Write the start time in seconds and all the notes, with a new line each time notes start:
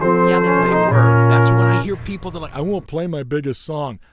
0.00 F3 C4 A4 C5
0.44 C#4
0.70 D#4
0.89 A#2 C#4 F4 A#4